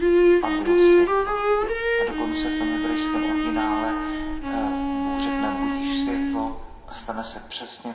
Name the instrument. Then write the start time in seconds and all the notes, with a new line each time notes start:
viola
0.00 F4
0.42 D#4
0.66 F4
1.07 G4
1.25 G#4
1.69 A#4
2.10 D#4
4.41 C#4